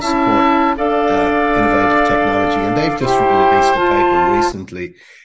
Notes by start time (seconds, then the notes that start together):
0.00 C#4 E4 E5 A5
0.76 D4 A4 D5 F5
3.00 E4 G4 C5 G5
3.75 F4 A5